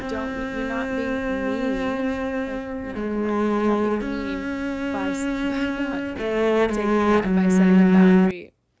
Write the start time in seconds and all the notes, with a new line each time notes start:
0.00 C4
2.94 G#3
4.01 C#4
6.18 A3
6.69 G#3
7.23 F#3